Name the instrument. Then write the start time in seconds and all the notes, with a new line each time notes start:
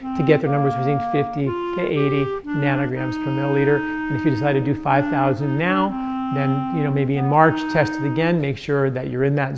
clarinet
0.00 C4
0.43 A#3
1.44 F4
1.93 G4
2.42 D4
2.93 D#4
4.87 D4
5.36 D#4
5.63 D4
5.87 C4
7.11 B3
7.38 D#4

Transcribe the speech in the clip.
to get their numbers between 50 to 80 nanograms per milliliter. And if you decide to do 5,000 now, then you know maybe in March test it again, make sure that you're in that